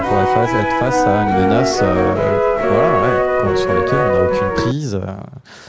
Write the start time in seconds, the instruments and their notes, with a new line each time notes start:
0.00 double bass D#4, clarinet F#4, flute B4 F#5
0.42 double bass E4, clarinet E4, flute G#5
0.84 double bass B3, clarinet D#4, flute F#5
1.29 double bass A#3, clarinet C#4, flute F#4
1.53 flute E5
1.75 double bass B3, clarinet D#4, flute D#5
1.93 double bass A#3, flute C#5
2.14 double bass G#3, clarinet G#4, flute B4 E5
2.58 double bass A#3, clarinet F#4, flute C#5
3.02 double bass B3, flute D#5
3.26 flute B4
3.43 double bass F#3, flute A#4 C#5
3.66 double bass A#3, flute C#5
3.86 double bass B3, flute D#5
4.08 flute B4
4.29 double bass F#3, flute C#5
4.48 clarinet E4, flute A#4